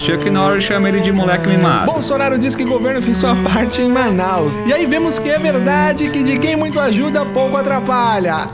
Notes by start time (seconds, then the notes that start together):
0.00 D3
0.56 A3
1.19 E3
1.77 A2
2.97 F#3
3.58 B3
4.14 G#3
4.74 A3
5.35 F#3
5.94 D3
6.56 G3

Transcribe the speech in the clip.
Chuck Norris chama ele de moleque mimado. Bolsonaro diz que o governo fez sua parte em Manaus. E aí vemos que é verdade que de quem muito ajuda, pouco atrapalha.